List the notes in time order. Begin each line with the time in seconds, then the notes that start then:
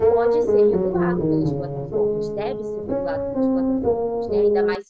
0.00 A#3
0.46 G#3
0.72 F#3
0.93 F3
1.19 D#3
1.43 C#3
1.92 G#3
2.88 C#4
3.34 C4
3.83 A#3
4.28 G#3